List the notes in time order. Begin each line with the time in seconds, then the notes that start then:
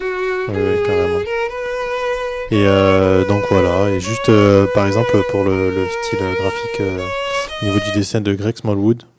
0.00 F#4
0.53 G#4
1.25 A#4
1.48 B4
2.51 C#5
3.00 B4
4.03 C#5
4.51 B4
5.49 A#4
6.97 C#5
7.48 D#5